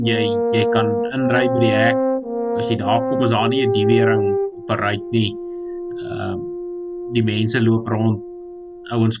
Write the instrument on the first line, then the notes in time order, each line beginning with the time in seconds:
horn
0.00 A#3
1.12 C4
2.22 A#3
2.77 C4
3.38 G4
4.52 F4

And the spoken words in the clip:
jy jy kan inry by die hek. As jy daar kom is daar nie 'n diewering op 'n ry nie. Ehm um, die mense loop rond. Ouens